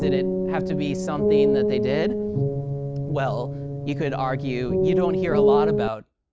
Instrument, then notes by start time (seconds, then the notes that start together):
tuba
0.00 F#3
1.17 G#3
2.35 C#3
4.68 F#3
5.30 G#3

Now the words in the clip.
Did it have to be something that they did? Well, you could argue you don't hear a lot about